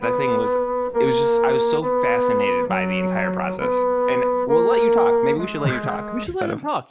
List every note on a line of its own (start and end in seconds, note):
0.00 0.90 B3
0.93 1.81 A#3
1.81 2.68 B3
2.68 3.57 F#3
3.58 4.47 B3
4.47 5.36 A#3
5.36 6.26 G#3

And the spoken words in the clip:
That thing was, it was just, I was so fascinated by the entire process. And we'll let you talk. Maybe we should let you talk. We should let him of- talk.